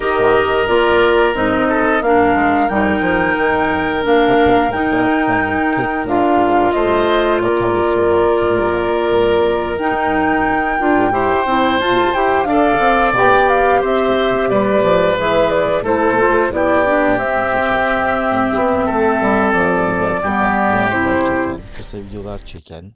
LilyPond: <<
  \new Staff \with { instrumentName = "flute" } { \time 4/4 \tempo 4 = 89 dis''4 d''4 dis''4 f''4 | g''2 f''4 g''4~ | g''4 f''4 dis''4 d''4~ | d''2~ d''8 g''4.~ |
g''4. a''8 g''8 f''4 g''8 | f''8 e''4 d''4 e''8 d''8 c''8~ | c''8 d''4 e''2~ e''8~ | e''4 d''2 c''4 | }
  \new Staff \with { instrumentName = "oboe" } { \time 4/4 ais'2~ ais'8 a'8 ais'4~ | ais'1~ | ais'2 c''4 ais'4~ | ais'1~ |
ais'8 c''2 d''4.~ | d''8 c''4 b'2 a'8~ | a'8 g'2.~ g'8 | a'2 g'2 | }
  \new Staff \with { instrumentName = "clarinet" } { \time 4/4 g'4 f'4 dis'4 d'4 | dis'2 d'4 dis'4~ | dis'4 f'2.~ | f'2~ f'8 dis'4. |
f'8 g'8 e'8 f'8 g'8 a'4 g'8~ | g'2~ g'8 gis'4 e'8 | f'8 e'8 d'8 c'2~ c'8~ | c'2 b4 e'4 | }
  \new Staff \with { instrumentName = "bassoon" } { \time 4/4 dis4 ais4 c'4 ais8 gis8 | g8 f8 dis4 ais4 dis'4~ | dis'4 d'4 a4 ais4~ | ais2~ ais8 dis'4. |
d'8 e'8 c'8 f'8 e'8 d'8 c'8 b8~ | b8 c'4 g8 f8 e4 a8~ | a8 b4 c'2 b8 | a8 g8 f4 g4 c4 | }
>>